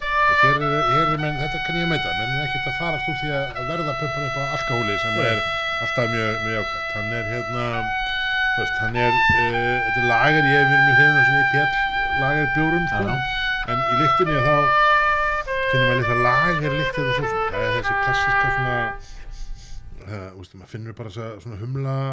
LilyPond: \new Staff \with { instrumentName = "oboe" } { \time 4/4 \tempo 4 = 101 d''4 e''4 fis''2~ | fis''2 e''2~ | e''1~ | e''4 fis''2 a''4 |
g''1~ | g''2 fis''4 e''4 | d''2 c''4 d''4 | c''8 b'8 a'8 b'8 g'2 | }